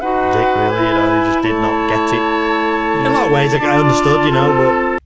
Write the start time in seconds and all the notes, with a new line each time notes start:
0.00 D#4 F#4 B4 F#5
0.69 E4 G#5
1.42 A3 C#5 A5
3.59 D4 F4 D5
4.30 C4 A4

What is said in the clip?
dick, really. You know, he just did not get it. In a lot of ways, I, I understood, you know, but